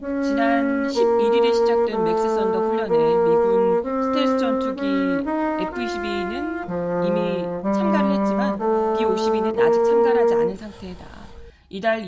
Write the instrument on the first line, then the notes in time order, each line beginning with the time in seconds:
bassoon
0.00 C#4
0.94 A#3
1.90 A3
2.87 A#3
3.83 C4
4.75 C#4
5.25 D#4
5.71 F4
6.68 F3
7.62 G3
8.58 A3
9.55 A#3